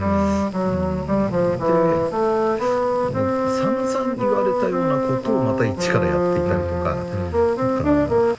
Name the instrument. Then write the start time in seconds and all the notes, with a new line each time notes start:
bassoon
0.00 G3
0.52 F#3
1.07 G3
1.30 F3
1.58 E3
2.10 A3
2.58 B3
3.13 C4
4.17 B3
4.71 C4
5.22 C3
5.76 F3
7.31 A#3
7.56 C4
7.83 D4
8.08 A#3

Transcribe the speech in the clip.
うん。でもう散々言われたようなことをまた一からやっていたりとか。うんなんか